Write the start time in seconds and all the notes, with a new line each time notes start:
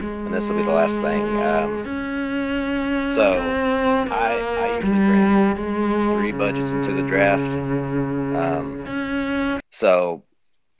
0.00 G#3
1.85 C#4
3.35 C4
4.06 A#3
4.82 G3
5.56 G#3
6.29 C#3
8.86 C#4